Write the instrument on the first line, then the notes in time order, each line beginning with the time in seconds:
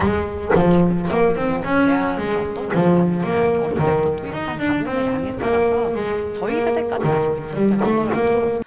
double bass
0.00 G#3
0.55 F3
1.10 A#3
1.36 C4
1.63 C#4
2.17 G#3
2.73 F3
3.23 A#3
3.78 D#3
4.32 D#4
4.59 D4
4.85 C4
5.41 A#3
5.95 G#3
6.48 A#3
7.03 D#3
7.54 G3
7.84 A3
8.13 A#3